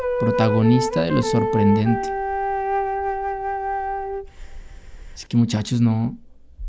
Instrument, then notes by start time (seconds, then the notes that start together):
flute
0.00 B4
0.61 A4
0.90 B4
1.08 C5
1.22 A4
1.84 G4